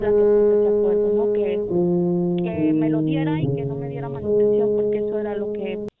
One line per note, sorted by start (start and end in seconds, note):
0.00 1.67 G#3
1.69 2.54 F3
2.54 3.38 D#3
3.41 4.22 C#3
4.22 5.88 G#3